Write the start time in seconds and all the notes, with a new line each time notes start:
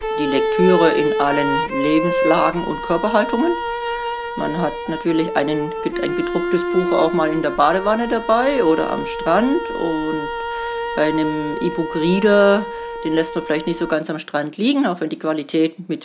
0.01 A4
1.26 A#4
1.68 C5
2.54 A#4
5.06 A4
5.90 F4
7.60 A#4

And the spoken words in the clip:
Die Lektüre in allen Lebenslagen und Körperhaltungen. Man hat natürlich einen, ein gedrucktes Buch auch mal in der Badewanne dabei oder am Strand und bei einem E-Book-Reader, den lässt man vielleicht nicht so ganz am Strand liegen, auch wenn die Qualität mit